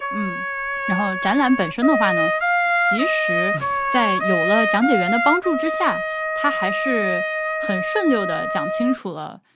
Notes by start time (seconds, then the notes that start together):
0.00 C#5
1.81 D#5
2.40 F5
2.98 D#5
3.60 C#5
4.19 D#5
4.81 F5
5.43 D#5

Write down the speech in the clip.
嗯，然后展览本身的话呢，其实，在有了讲解员的帮助之下，他还是很顺溜的讲清楚了。